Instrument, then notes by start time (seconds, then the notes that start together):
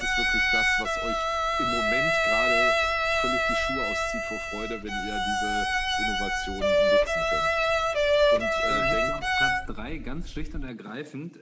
violin
0.00 F#5
0.84 E5
4.88 F#5
6.61 D5
7.06 E5
7.94 D5
8.40 E5
9.21 F#5